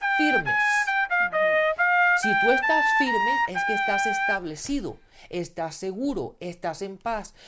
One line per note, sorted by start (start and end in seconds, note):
0.00 0.44 G5
0.45 0.86 G#5
0.86 1.08 G5
1.09 1.31 F5
1.32 1.76 D#5
1.77 2.21 F5
2.21 2.62 G5
2.62 3.06 A5
3.06 3.50 A#5
3.54 4.42 G5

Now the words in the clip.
firmes. Imagínate. Si tú estás firme, es que estás establecido, estás seguro, estás en paz.